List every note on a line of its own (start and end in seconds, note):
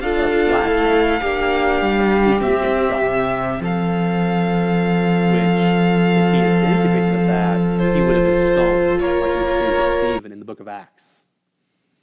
0.00 0.60 D4
0.00 0.61 F4
0.00 1.21 A4
0.00 2.40 F5
0.60 1.20 A3
0.60 1.21 E4
1.21 1.80 A#3
1.21 2.42 D4
1.21 3.60 G4
1.80 2.40 G3
2.40 3.00 C4
2.40 7.81 C4
2.40 3.62 E5
3.01 3.60 C3
3.60 9.00 F3
3.60 9.01 A4
3.60 7.78 F5
7.78 10.19 F4
7.78 8.98 C5
9.00 10.19 A#3
9.00 10.19 A#4
9.00 10.19 C#5